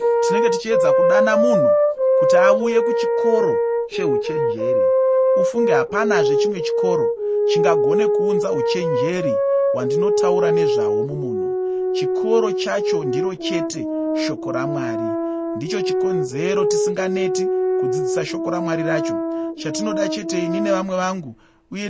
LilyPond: \new Staff \with { instrumentName = "horn" } { \time 4/4 \tempo 4 = 92 ais'4 c''4 d''4 c''4 | ais'2 gis'8 ais'8 c''4~ | c''8 ais'8 gis'4 ais'4 gis'4~ | gis'4 ais'8 b'8 cis''4 gis'4~ |
gis'4 fis'2~ fis'8 gis'8 | fis'8 e'8 dis'4 e'2 | fis'4 gis'4 fis'2 | e'2 dis'4 e'4 | }